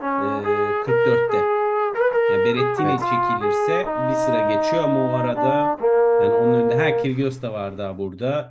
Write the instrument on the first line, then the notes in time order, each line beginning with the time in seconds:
trombone
0.00 C#4
0.43 G#4
0.87 A#4
1.29 G#4
1.94 A#4
2.00 B4
2.12 A#4
2.56 G#4
2.77 F#4
3.00 F4
3.41 G#4
3.85 D#4
5.35 D4
5.79 A#3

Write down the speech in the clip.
e, 44'te. Yani Berrettini Evet. çekilirse bir sıra geçiyor ama o arada yani onun önünde her Kyrgios da var daha burada.